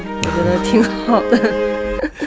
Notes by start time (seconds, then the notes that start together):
0.00 G3 D#4 A#4
0.06 A#4
1.02 G#3 G#4 C5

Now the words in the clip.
我觉得挺好的。